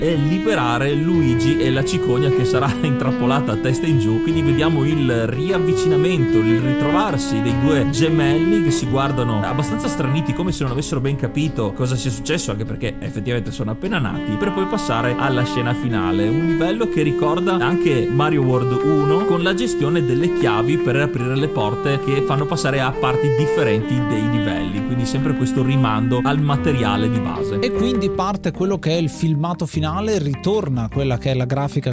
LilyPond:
\new Staff \with { instrumentName = "viola" } { \time 4/4 \tempo 4 = 68 dis'4 e'4 fis'4 b4 | e'2 fis'4 e'8 d'8 | cis'4 e'4 d'2 | cis'1 |
d'2 e'4 f'4~ | f'4 g'4 f'2 | g'2 a'4 d'4 | c'2 b4 g4 | }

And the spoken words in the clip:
e liberare Luigi e la cicogna che sarà intrappolata a testa in giù. Quindi vediamo il riavvicinamento, il ritrovarsi dei due gemelli che si guardano abbastanza straniti, come se non avessero ben capito cosa sia successo, anche perché effettivamente sono appena nati, per poi passare alla scena finale. Un livello che ricorda anche Mario World 1 con la gestione delle chiavi per aprire le porte che fanno passare a parti differenti dei livelli, quindi sempre questo rimando al materiale di base. E quindi parte quello che è il filmato finale, ritorna quella che è la grafica